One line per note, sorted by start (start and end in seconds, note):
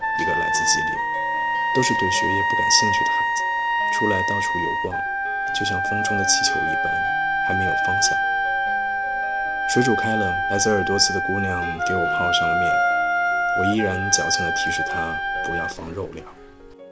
0.00 0.95 A5
0.95 4.88 A#5
4.90 11.78 G5
11.78 13.74 F5
13.77 15.74 G5